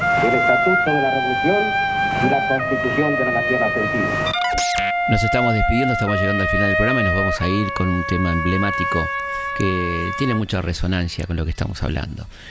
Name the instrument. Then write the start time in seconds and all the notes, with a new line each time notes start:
trumpet
0.00 F5
0.86 G5
2.58 D#5
4.33 F5
6.06 D#5
7.39 C#5